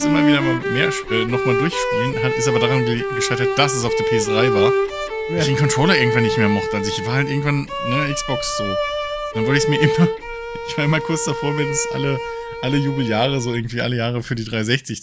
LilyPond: \new Staff \with { instrumentName = "violin" } { \time 4/4 \tempo 4 = 141 d'4 e'8 g'4 fis'8 g'4 | b'4 a'2 g'4~ | g'4 a'4 g'4. d''8 | a'1~ |
a'2 cis''4 d''4~ | d''2 a'2 | ais'1~ | ais'1 | }